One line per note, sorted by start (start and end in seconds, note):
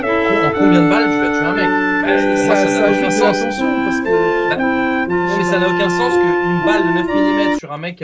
0.00 0.50 C#4
0.00 0.55 E4
0.00 2.05 A4
0.00 0.53 E5
0.54 3.57 D4
0.54 1.55 D4
0.54 1.54 F#5
1.55 2.04 F#3
1.55 2.05 A5
2.04 3.55 G3
2.04 3.55 B4
2.04 4.04 G5
3.55 4.04 C4
3.55 4.07 E4
3.55 7.07 C5
4.04 4.54 A3
4.04 4.58 F4
4.04 4.55 A5
4.55 5.06 C4
4.55 5.08 E4
4.55 5.08 G5
5.06 6.07 F3
5.06 7.59 F4
5.06 7.07 A5
6.09 6.60 F4
6.61 7.10 E4
7.07 7.59 D4
7.07 7.58 D5
7.07 7.57 A#5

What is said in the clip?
en combien de balles tu vas tuer un mec. Bah, Pour ça, moi, ça ça n'a ajoute aucun de la sens. tension parce que tu Bah, Ah, mais ça n'a aucun sens qu'une balle de 9 mm sur un mec qui